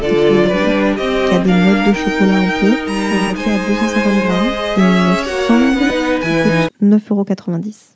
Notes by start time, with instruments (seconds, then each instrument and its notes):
0.00 cello D3, viola F4, violin A4 D5
0.47 viola D4, violin B4
0.53 cello G3
0.94 cello C4, viola C4, violin G4 D#5
1.45 cello A#3, viola D4, violin A#4 F5
1.92 viola D#4, cello D#4, violin G5
2.86 cello G3, violin A#5
3.35 cello G#3, violin C5 G#5
4.29 viola G#4, violin D#5
4.76 cello C#4, violin C#5 E5
5.25 cello A#3, viola F#4, violin F#5
5.50 viola E4
5.73 cello B3, viola D#4, violin B4
6.20 cello E3, viola E4, violin G#5
6.46 viola D#4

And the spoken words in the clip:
équilibré, qui a des notes de chocolat un peu. C'est un paquet à 250 grammes et il me semble qu'il coûte 9,90€.